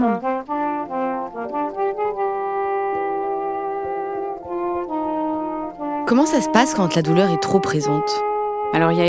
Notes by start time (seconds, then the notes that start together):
0.00 A#3
0.21 C4
0.47 D4
0.87 C4
1.31 A#3
1.50 D4
1.74 G4
1.93 G#4
2.13 G4
4.45 F4
4.86 D#4
5.76 D4
6.15 D#4
7.01 G4
7.77 G#4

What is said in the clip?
monde. Comment ça se passe quand la douleur est trop présente? Alors il y a